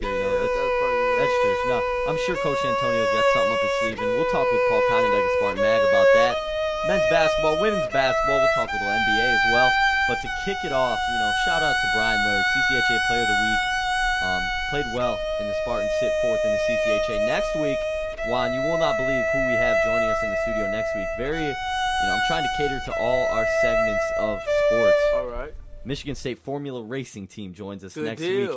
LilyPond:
\new Staff \with { instrumentName = "violin" } { \time 4/4 \tempo 4 = 76 b'2. cis''4~ | cis''4 b'2 cis''4 | dis''2 e''4 g''4~ | g''4 fis''2.~ |
fis''2. dis''4~ | dis''2. e''4~ | e''2. fis''4~ | fis''4 e''2 d''4 | }